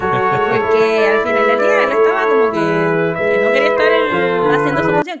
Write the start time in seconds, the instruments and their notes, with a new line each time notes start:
0.00 tuba F#3, trombone F#4, horn A4, trumpet C#5
0.32 tuba G#3
0.61 tuba A3, trombone E4
0.97 trumpet D5
1.25 tuba G#3, horn B4, trumpet E5
1.58 trumpet D5
1.89 tuba A3, horn A4, trumpet C#5
2.51 tuba E3, horn G#4, trumpet B4
3.14 tuba G#3, horn B4, trumpet E5
3.77 tuba A3, trumpet C5
4.10 tuba F3, trombone F4, horn A4
4.42 tuba D3, trumpet B4
4.72 tuba E3, trombone E4, horn G#4
4.90 trombone D4